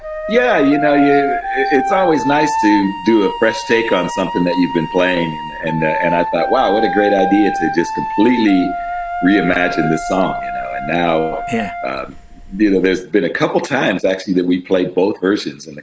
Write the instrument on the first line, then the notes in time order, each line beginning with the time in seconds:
flute
0.00 D#5
0.70 F5
1.41 G5
2.11 A5
2.82 A#5
5.65 A5
6.34 G5
7.76 A5
8.46 F5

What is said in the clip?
Yeah, you know, you it's always nice to do a fresh take on something that you've been playing, and and uh, and I thought, wow, what a great idea to just completely reimagine this song, you know. And now, Yeah. um, you know, there's been a couple times actually that we played both versions in the